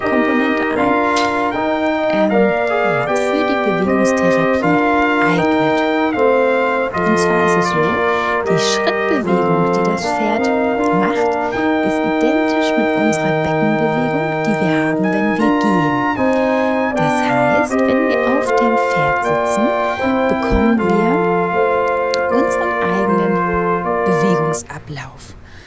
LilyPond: <<
  \new Staff \with { instrumentName = "trumpet" } { \time 4/4 \tempo 4 = 78 dis''4 f''4 g''4 f''4 | g''4 dis''4 f''4 g''4 | f''4 dis''4 d''4 dis''4 | f''2. g''4~ |
g''2.~ g''8 gis''8 | ais''4 gis''4 g''8 f''8 dis''4 | f''4 g''2 f''4~ | f''4 d''4 c''4 d''4 | }
  \new Staff \with { instrumentName = "horn" } { \time 4/4 ais'2~ ais'8 dis''8 d''4~ | d''4 c''4 ais'2 | c''4 a'4 ais'2 | a'4 ais'2.~ |
ais'1~ | ais'4 c''4 d''4 c''4~ | c''4 d''4 c''8 ais'8 a'4 | c''4. ais'4 a'8 ais'4 | }
  \new Staff \with { instrumentName = "trombone" } { \time 4/4 g'4 f'4 dis'4 ais'8 gis'8 | g'2 f'4 dis'4 | c'4 f'2 g'4 | c'4 d'8 dis'8 f'8 d'8 dis'4~ |
dis'1 | f'4 dis'4 d'4 g'4 | f'2 e'4 f'4~ | f'1 | }
  \new Staff \with { instrumentName = "tuba" } { \time 4/4 dis'4 d'4 dis'4 ais4 | b4 c'4 d'4 dis'4 | a4 f4 ais4 g4 | f4 ais8 c'8 d'8 ais8 dis'4~ |
dis'4 dis2 dis'4 | d'4 c'4 b4 c'8 ais8 | a4 ais4 c'4 f4 | a4 ais4 f4 ais4 | }
>>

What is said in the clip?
Komponente ein, ähm, ja, für die Bewegungstherapie eignet. Und zwar ist es so, die Schrittbewegung, die das Pferd macht, ist identisch mit unserer Beckenbewegung, die wir haben, wenn wir gehen. Das heißt, wenn wir auf dem Pferd sitzen, bekommen wir unseren eigenen Bewegungsablauf